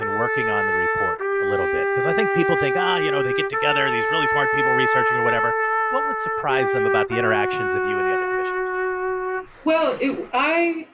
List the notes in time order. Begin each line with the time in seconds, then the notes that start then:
0.00 A4
1.19 G4
3.52 A4
6.49 G4
7.10 F#4